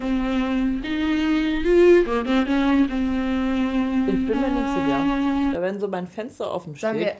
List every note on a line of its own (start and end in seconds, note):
0.00 0.81 C4
0.83 1.64 D#4
1.64 2.05 F4
2.05 2.25 A#3
2.25 2.46 C4
2.46 2.87 C#4
2.89 4.32 C4
4.32 5.55 C#4